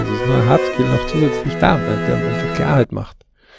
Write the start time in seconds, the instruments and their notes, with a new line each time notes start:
0.00 cello B3, viola F#4, violin B4 D#5
0.39 violin C5
0.72 cello B2, viola B3, violin B4
1.09 violin A4
1.46 cello E3, violin G#4 E5